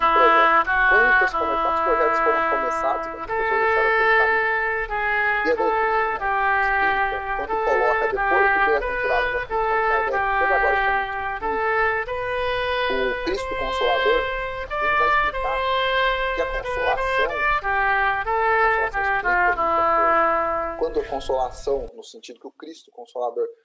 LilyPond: \new Staff \with { instrumentName = "oboe" } { \time 4/4 \tempo 4 = 92 e'4 fis'4 e'2~ | e'4 a'2~ a'8 gis'8~ | gis'8 a'4 g'2 a'8~ | a'8 g'4 b'4 a'4 g'8~ |
g'4. a'4 b'4.~ | b'8 c''2 d''4 c''8~ | c''4. b'8 c''8 d''8 g'4 | a'4 g'8 f'8 e'2 | }